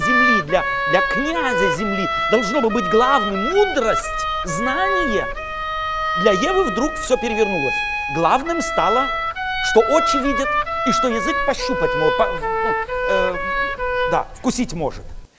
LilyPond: \new Staff \with { instrumentName = "oboe" } { \time 4/4 \tempo 4 = 135 d''4 cis''2 b'4 | e''2 dis''4. e''8 | fis''8 e''8 dis''4 cis''2 | dis''1 |
gis''2. e''4~ | e''4 fis''4 e''4 cis''8 d''8 | e''4 cis''4 b'2 | a'4 b'4 cis''4 b'4 | }